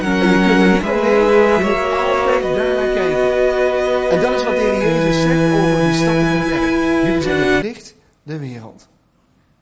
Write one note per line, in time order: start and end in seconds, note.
0.00 0.80 F#3
0.00 0.83 C#4
0.00 0.83 A#4
0.00 0.80 F#5
0.81 1.61 G#3
0.81 1.61 G#4
0.81 1.61 B4
0.81 2.41 E5
1.61 2.41 A#3
1.61 4.81 F#4
1.61 2.41 C#5
2.41 4.81 B3
2.41 7.62 B4
2.41 4.80 D#5
4.80 6.41 E3
4.80 7.21 E4
4.80 7.20 G#5
6.42 7.22 E4
7.21 7.62 D4
7.21 7.61 F#4
7.21 7.62 F#5